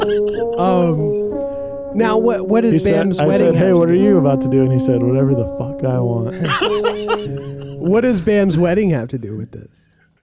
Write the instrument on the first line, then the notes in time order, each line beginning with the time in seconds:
tuba
0.00 G#3
0.36 A#3
0.64 B3
0.97 G#3
1.31 C#4
1.99 F#3
3.28 B3
3.97 C4
5.28 C#4
5.93 F#3
6.62 G#3
7.24 C#3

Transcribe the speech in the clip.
um, now what? What is He said, Bam's I wedding? said, have Hey, to what do- are you about to do? And he said, Whatever the fuck I want. What does Bam's wedding have to do with this?